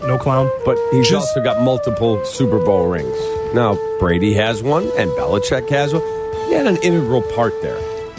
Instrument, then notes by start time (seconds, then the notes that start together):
horn
0.01 D5
0.31 C5
0.60 A#4
1.17 D#5
1.75 D5
2.04 C5
2.34 B4
2.92 A4
4.68 B4
5.53 A4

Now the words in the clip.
No clown. But he's Just- also got multiple Super Bowl rings. Now, Brady has one and Belichick has one. He had an integral part there.